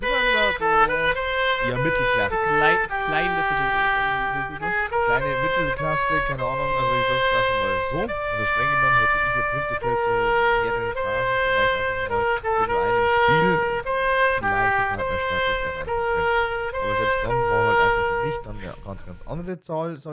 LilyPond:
\new Staff \with { instrumentName = "oboe" } { \time 4/4 \tempo 4 = 104 b'4 a'8 b'8 c''4 b'4 | a'4 g'2. | gis'8 ais'8 c''4 cis''4 c''4~ | c''2 d''2~ |
d''4 ais'2 c''4~ | c''4 ais'8 a'8 ais'2 | c''4 g'4 c''4. ais'8~ | ais'4 c''4 ais'2 | }